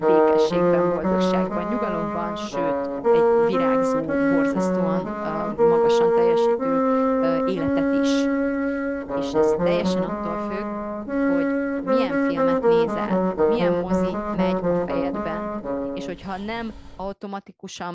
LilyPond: \new Staff \with { instrumentName = "bassoon" } { \time 4/4 \tempo 4 = 119 dis4 f4 fis4 gis4~ | gis4 cis4 ais4 c'4 | cis'4 fis4 gis4 ais4~ | ais4 c'2 cis'4~ |
cis'2 cis8 dis8 f8 fis8 | gis2 cis'4. c'8 | cis'8 c'8 ais8 gis8 fis8 dis8 f8 fis8 | gis8 fis8 f8 cis8 gis4 cis4 | }